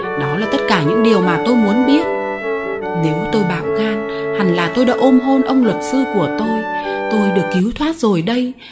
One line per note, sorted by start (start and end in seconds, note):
0.00 0.40 F#3
0.00 0.41 F#4
0.00 0.42 A4
0.00 0.82 D5
0.41 0.81 G#3
0.41 1.21 E4
0.41 0.81 B4
0.81 1.21 A3
0.81 1.61 A4
0.81 1.22 C#5
1.21 2.40 D4
1.21 1.41 D4
1.21 2.00 F#5
1.41 1.61 C#4
1.61 1.82 B3
1.61 2.41 B4
1.83 2.02 A3
2.00 2.40 G3
2.00 2.80 E5
2.40 2.60 A3
2.40 2.79 C#4
2.40 6.81 A4
2.63 2.81 G3
2.79 3.01 F#3
2.79 3.59 D4
2.79 3.62 F#5
3.01 3.21 E3
3.21 3.61 D3
3.59 5.61 A3
3.59 5.59 C#4
3.59 5.62 E5
5.61 6.41 D4
5.61 7.60 D4
5.61 6.42 F#5
6.42 6.83 F#3
6.42 6.82 A5
6.82 7.60 G3
6.82 7.60 B4
6.82 7.60 G5